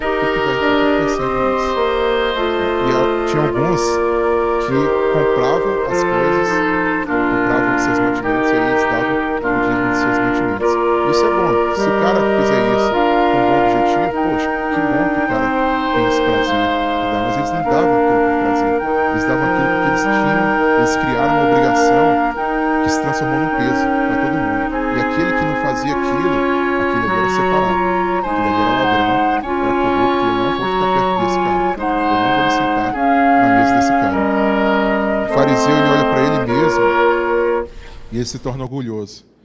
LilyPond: <<
  \new Staff \with { instrumentName = "flute" } { \time 4/4 \tempo 4 = 51 dis''2. d''4 | c''2 ais'2~ | ais'4 d''4 dis''4 f''4 | g''2 f''2 |
g''2 f''4 g''4~ | g''4 gis''2 ais''4 | gis''8 fis''8 gis''4 ais''8 gis''8 fis''4 | f''4 dis''2 cis''4 | }
  \new Staff \with { instrumentName = "oboe" } { \time 4/4 ais'4 c''2 ais'4~ | ais'4 a'4 f'4 g'4 | f'4 ais'2.~ | ais'4 c''2 ais'4~ |
ais'1~ | ais'4 gis'4 cis''2 | c''4 cis''2 c''4 | gis'4 ais'4 c''4 ais'4 | }
  \new Staff \with { instrumentName = "clarinet" } { \time 4/4 g'2 f'2 | g'4 f'8 dis'8 d'4 dis'4 | d'4 f'4 g'4 f'4 | dis'2. d'4 |
dis'2 d'4 dis'4~ | dis'2 f'4 fis'8 f'8 | dis'4 f'4 fis'8 f'8 dis'4 | cis'2 c'4 f'4 | }
  \new Staff \with { instrumentName = "bassoon" } { \time 4/4 dis'8 d'8 c'8 ais8 a4 ais4 | dis4 f4 ais,4 dis4 | ais,4 ais4 g4 d'4 | dis'8 d'8 c'8 ais8 gis4 ais4 |
dis8 f8 g8 dis8 ais4 dis'4 | cis'4 c'4 cis'4 fis4 | gis4 cis'4 fis4 gis4 | cis'4 g4 a4 ais4 | }
>>